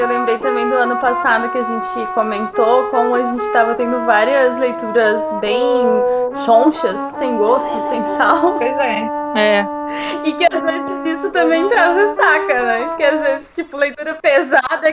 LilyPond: \new Staff \with { instrumentName = "trombone" } { \time 4/4 \tempo 4 = 143 fis'4 gis'4 fis'8 f'8 fis'4~ | fis'2 gis'4 a'8 fis'8 | gis'4 e'2. | dis'4 b2 cis'8 d'8 |
e'8 cis'8 d'2.~ | d'1~ | d'4 cis'2 b8 cis'8 | d'4 g'4 fis'8 e'8 dis'4 | }